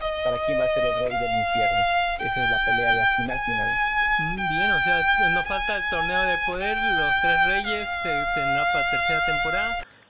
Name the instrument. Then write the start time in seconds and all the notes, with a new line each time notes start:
violin
0.00 D#5
1.10 F5
2.19 G5
3.28 G#5
4.37 G5
5.44 G#5
6.60 G5
7.64 F5